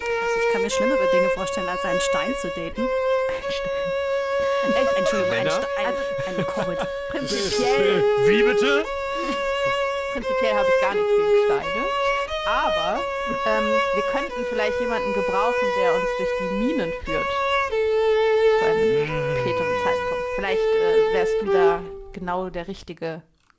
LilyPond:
\new Staff \with { instrumentName = "violin" } { \time 4/4 \tempo 4 = 88 ais'4 c''4 cis''2 | c''4 cis''2.~ | cis''2. gis'4~ | gis'4 cis''2 c''4 |
gis'4 cis''4 dis''4 cis''4~ | cis''4 b'2.~ | b'4 cis''4 a'2 | b'2 a'4. g'8 | }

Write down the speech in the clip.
Also ich kann mir schlimmere Dinge vorstellen, als einen Stein zu daten. Einstein. Entschuldigung, ein, Männer? Stein, Also- ein Corrid. Prinzipiell, wie bitte? Prinzipiell habe ich gar nichts gegen Steine. Aber ähm, wir könnten vielleicht jemanden gebrauchen, der uns durch die Minen führt. Zu einem späteren Zeitpunkt. Vielleicht äh, wärst du da genau der richtige